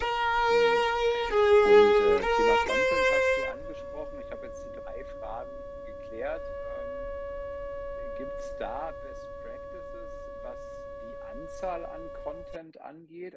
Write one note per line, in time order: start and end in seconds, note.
0.00 1.30 A#4
1.30 2.18 G#4
2.22 2.66 A#4
2.68 3.52 C5
3.52 12.56 C#5